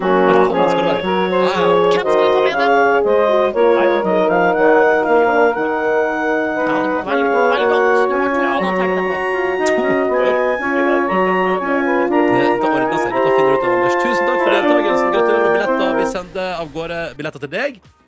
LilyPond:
<<
  \new Staff \with { instrumentName = "clarinet" } { \time 4/4 \tempo 4 = 119 fis'4 cis''2. | dis''4 f''4 dis''4 cis''4 | dis''8 f''8 fis''4 f''4 fis''4~ | fis''2 f''4 fis''4 |
gis''4 ais''2. | gis''2 ais''4 gis''4 | ais''4 g''8 gis''8 ais''4 a''4~ | a''2 g''2 | }
  \new Staff \with { instrumentName = "saxophone" } { \time 4/4 cis'4 gis'4 ais'8 c''8 cis''4 | c''4 cis''4 c''4 ais'4~ | ais'1~ | ais'4 b'4 cis''2~ |
cis''2. dis''4~ | dis''4 cis''2~ cis''8 b'8 | ais'2 c''2~ | c''4 d''2 c''8 ais'8 | }
  \new Staff \with { instrumentName = "horn" } { \time 4/4 ais4 cis'4 fis'4 gis'4 | fis'4 gis'4. fis'8 f'4 | dis'2~ dis'8 d'8 dis'4~ | dis'2 gis'4 fis'4~ |
fis'8 f'8 fis'2.~ | fis'4 f'4 fis'4 f'4~ | f'4 dis'8 f'8 g'4 f'4~ | f'2. e'4 | }
  \new Staff \with { instrumentName = "bassoon" } { \time 4/4 fis4 f4 fis4 f4 | dis4 cis4 gis4 ais8 gis8 | fis8 f8 dis4 ais4 dis4~ | dis4 dis'4 cis'8 b8 ais4 |
cis'4 fis4 fis'8 f'8 dis'8 cis'8 | b4 cis'4 fis4 cis'4 | d'4 dis'4 e'4 f'4~ | f'8 e'8 d'8 c'8 ais4 c'4 | }
>>